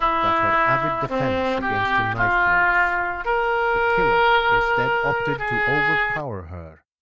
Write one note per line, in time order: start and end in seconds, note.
0.00 1.08 E4
1.09 1.61 C4
1.61 2.15 G4
2.17 3.25 F4
3.25 5.39 A#4
5.39 6.20 G#4